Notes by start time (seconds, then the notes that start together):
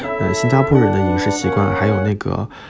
0.00 C#4 E4 A4 E5
0.70 D4 F#5
1.04 B4
1.40 A#3 C#4 C#5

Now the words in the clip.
呃新加坡人的饮食习惯，还有那个